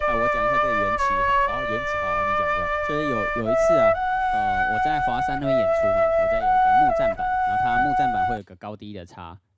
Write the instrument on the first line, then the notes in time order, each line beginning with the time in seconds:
flute
0.00 D5
0.98 C#5
1.47 D5
3.45 E5
3.94 F#5
5.42 E5
6.40 F#5
6.89 E5
7.16 F#5